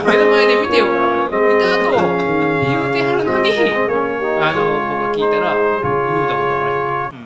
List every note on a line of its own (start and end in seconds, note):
0.00 0.65 G#3
0.00 0.68 C4
0.00 0.64 G#4
0.00 0.63 D#5
0.63 1.30 A#3
0.63 1.30 C#4
0.63 1.29 F4
0.63 1.28 C#5
1.29 1.61 G#3
1.29 1.94 C4
1.29 4.18 G#4
1.29 1.92 D#5
1.61 1.93 F#3
1.92 2.24 F3
1.92 3.23 C#4
1.92 3.21 F5
2.24 2.56 D#3
2.61 3.25 C#3
3.23 3.87 G#3
3.23 3.54 C4
3.23 3.88 D#5
3.54 3.70 A#3
3.73 3.89 C4
3.87 4.51 A#3
3.87 4.22 C#4
3.87 5.17 C#5
4.18 4.54 D#4
4.18 4.50 G4
4.53 5.82 G#3
4.53 5.17 F4
4.53 7.11 G#4
5.17 5.81 D#4
5.17 5.83 C5
5.81 7.11 C#3
5.81 7.10 F4
5.81 7.11 C#5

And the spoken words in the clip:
目の前で見てよ見たと言うてはるのにあの僕が聞いたら言うたことあらへんな。